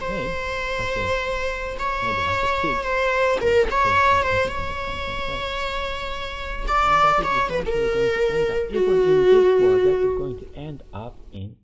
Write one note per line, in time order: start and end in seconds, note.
0.00 1.77 C5
1.79 2.83 C#5
2.83 3.38 C5
3.40 3.68 A#4
3.70 4.22 C#5
4.22 4.48 C5
4.48 6.66 C#5
6.67 7.22 D5
7.23 7.49 C#5
7.49 7.63 B4
7.66 8.73 A#4
8.73 10.37 F#4